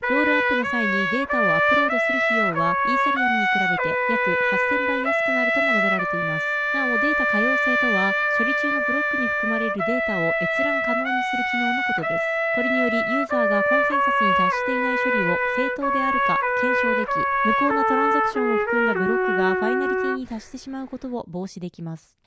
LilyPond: \new Staff \with { instrumentName = "trumpet" } { \time 4/4 \tempo 4 = 95 b'4 cis''4 d''4 e''4 | cis''4 fis''4 b'2 | e''4. d''2~ d''8~ | d''2.~ d''8 e''8~ |
e''4. fis''4. e''4~ | e''4 d''4 cis''4 b'4~ | b'4 cis''4 b'4 cis''4 | a'4 gis'8 ais'8 fis'2 | }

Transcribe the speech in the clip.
ロールアップの際にデータをアップロードする費用はイーサリアムに比べて約8000倍安くなるとも述べられています。なおデータ可用性とは処理中のブロックに含まれるデータを閲覧可能にする機能のことです。これによりユーザーがコンセンサスに達していない処理を正当であるか検証でき、無効なトランザクションを含んだブロックがファイナリティに達してしまうことを防止できます。